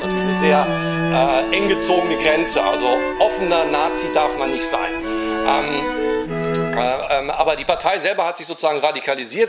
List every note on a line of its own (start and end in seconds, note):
0.00 0.64 F#3
0.00 0.64 F#4
0.00 1.25 D5
0.00 0.61 A5
0.61 1.27 E3
0.61 2.52 E4
0.61 1.24 G#5
1.27 2.52 A3
1.27 2.51 C#5
1.27 4.40 A5
2.51 3.15 D4
2.51 4.40 F#4
2.51 2.82 D5
2.83 3.14 C5
3.15 4.39 D#4
3.15 5.01 B4
4.39 5.01 E4
4.39 5.65 E4
4.39 5.02 G#5
5.01 5.64 A3
5.01 5.64 C#5
5.01 6.28 F#5
5.64 6.25 B3
5.64 6.28 D#4
5.64 5.96 B4
5.96 6.27 A4
6.25 6.88 E3
6.25 6.91 B3
6.25 6.90 G#4
6.25 6.91 E5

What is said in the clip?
Natürlich eine sehr äh, eng gezogene Grenze. Also offener Nazi darf man nicht sein. Ähm, äh, ähm, aber die Partei selber hat sich sozusagen radikalisiert.